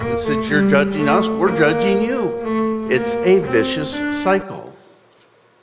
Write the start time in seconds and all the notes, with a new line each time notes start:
0.00 A#3
0.24 A3
0.49 G3
0.97 A3
1.49 A#3
2.44 A3
2.95 A#3
3.46 C4
3.92 D4